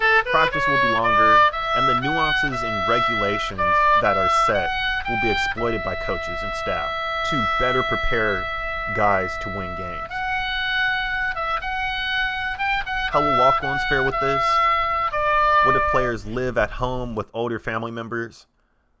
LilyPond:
\new Staff \with { instrumentName = "oboe" } { \time 4/4 \tempo 4 = 119 a'8 b'8 cis''4 d''4 e''4 | fis''4 e''2 d''4 | e''4 fis''4 g''4 e''4~ | e''1~ |
e''1 | fis''2~ fis''8 e''8 fis''4~ | fis''4 g''8 fis''8 e''4 fis''4 | e''2 d''2 | }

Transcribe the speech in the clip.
practice will be longer, and the nuances and regulations that are set will be exploited by coaches and staff to better prepare guys to win games. How will walk ons fare with this? What if players live at home with older family members?